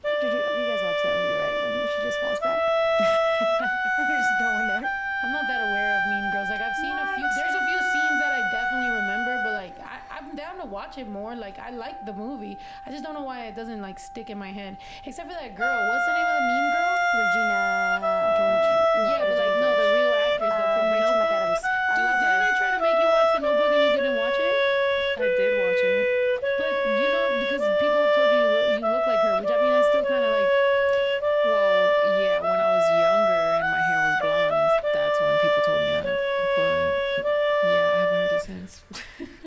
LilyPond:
\new Staff \with { instrumentName = "clarinet" } { \time 4/4 \tempo 4 = 50 d''2 e''4 fis''4 | g''2 fis''2 | g''1~ | g''4 f''2 e''4 |
d''4 e''4 fis''4 e''8 d''8 | cis''4 b'4 cis''4 d''4 | e''8 d''8 cis''4 d''4 e''4 | fis''8 d''16 e''16 d''4 cis''4 d''4 | }